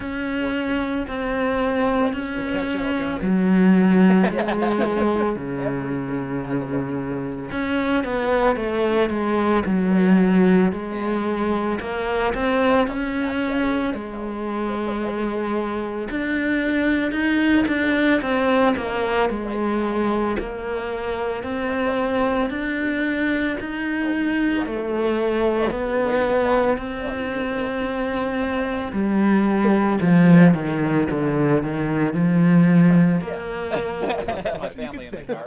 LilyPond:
\new Staff \with { instrumentName = "cello" } { \time 4/4 \tempo 4 = 56 cis'4 c'4 cis'4 fis4 | gis4 cis2 cis'8 b8 | a8 gis8 fis4 gis4 ais8 c'8 | cis'4 gis2 d'4 |
dis'8 d'8 c'8 ais8 gis4 ais4 | c'4 d'4 dis'4 a4 | b4 c'2 g4 | f8 dis8 d8 dis8 f4 ais4 | }